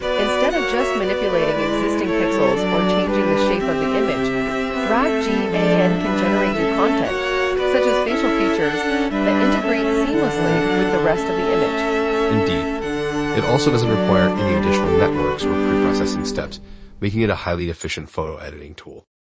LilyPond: <<
  \new Staff \with { instrumentName = "violin" } { \time 4/4 \tempo 4 = 117 d''4 fis''8 e''8 d''2 | cis''4 d''4 b'4 e''4~ | e''2~ e''8. d''8 e''8.~ | e''4.~ e''16 fis''4 d''4 e''16~ |
e''8. fis''4 e''2 fis''16~ | fis''4.~ fis''16 e''2~ e''16~ | e''4 fis''2 d''4 | c''8 b'8 a'8 b'8 g'2 | }
  \new Staff \with { instrumentName = "violin" } { \time 4/4 b'4 cis''4 b'2 | a'2 g'2~ | g'4.~ g'16 a'2 b'16~ | b'8. a'4 cis''4 b'4 a'16~ |
a'4.~ a'16 b'4 a'4~ a'16~ | a'1~ | a'1~ | a'8 g'4 fis'8 d'2 | }
  \new Staff \with { instrumentName = "viola" } { \time 4/4 fis'2. e'4~ | e'4 d'2 c'4~ | c'2~ c'8. d'4~ d'16~ | d'8. cis'4 fis'2 e'16~ |
e'8. d'8 cis'8 d'4 cis'4 d'16~ | d'4.~ d'16 cis'2~ cis'16~ | cis'4 d'2.~ | d'2 b2 | }
  \new Staff \with { instrumentName = "cello" } { \time 4/4 b4 ais4 b8 a8 gis4 | a8 g8 fis4 g4 c'4 | c8. c'8 b8 a8 g8 f4 g16~ | g8. a4 ais4 b4 cis'16~ |
cis'8. d'4 g4 a4 d16~ | d16 e8 fis8 d8 a2~ a16~ | a4 d2 fis4 | g4 d4 g2 | }
>>